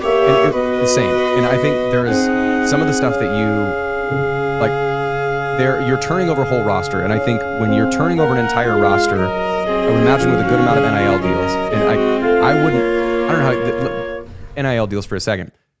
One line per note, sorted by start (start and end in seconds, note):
0.00 0.53 A#3
0.00 0.50 G4
0.00 0.51 C#5
0.00 0.52 E5
0.50 2.05 B3
0.50 2.03 F#4
0.50 2.04 B4
0.50 2.03 D#5
2.03 3.06 C4
2.03 3.06 D#4
2.03 8.16 G#4
2.03 3.05 F#5
3.06 4.08 C#4
3.06 9.67 C#4
3.06 8.15 F5
4.10 7.13 C#3
7.13 7.64 C#4
7.67 8.16 C4
8.16 8.67 A#3
8.16 8.63 A#4
8.16 8.67 F#5
8.63 9.15 G#3
8.63 9.14 F4
8.63 9.15 F5
9.15 10.17 F#3
9.15 9.66 A#4
9.15 10.17 D#5
9.66 10.17 C4
9.66 10.42 G#4
10.17 10.45 F3
10.17 11.69 C#4
10.17 11.18 F5
10.44 10.67 D#3
10.44 10.69 F#4
10.67 11.18 C#3
10.67 10.94 G#4
10.98 11.22 F4
11.19 11.72 F#3
11.19 11.70 A#4
11.19 12.20 D#5
11.70 12.22 G#3
11.70 12.74 C4
11.70 11.95 G#4
11.95 12.20 F#4
12.20 12.70 A3
12.20 14.24 F4
12.20 12.71 F5
12.70 14.22 A#3
12.70 14.26 A#3
12.70 14.25 C#5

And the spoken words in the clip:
And it, um, it's same. And I think there is some of the stuff that you like there you're turning over a whole roster. And I think when you're turning over an entire roster, I would imagine with a good amount of NIL deals, and I I wouldn't I don't know how the, NIL deals for a second.